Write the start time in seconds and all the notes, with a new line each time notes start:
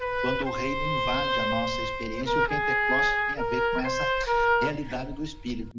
0.00 B4
0.45 C5
2.25 A#4
2.48 G#4
3.37 A#4
3.83 C5
4.26 A#4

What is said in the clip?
quando o reino invade a nossa experiência, e o Pentecostes tem a ver com essa realidade do Espírito.